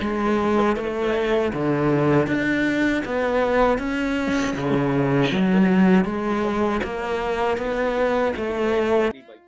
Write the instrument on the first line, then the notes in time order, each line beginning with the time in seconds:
cello
0.00 G#3
0.76 A3
1.53 D3
2.26 D4
3.05 B3
3.78 C#4
4.56 C#3
5.31 F#3
6.04 G#3
6.83 A#3
7.57 B3
8.36 A3